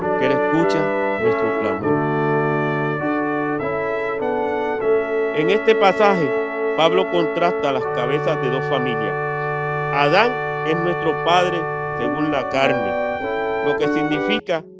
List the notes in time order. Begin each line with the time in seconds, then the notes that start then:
0.00 F#3 D4 A4 D5
0.58 G3 B4 E5
1.18 A3 C#4 A4
1.51 E4
1.80 D3 A3 F#4 D5
2.99 D4 F#4 A4
3.59 C#4 E4 E5
4.18 B3 D4 F#5
4.80 A3 C#4 E5
7.79 D3 F#4 D5
12.01 D4
12.30 C#4
12.60 B3 D5 G5
13.20 C#4 E4 A4
13.78 D4 F#4 F#5
14.11 G4 B4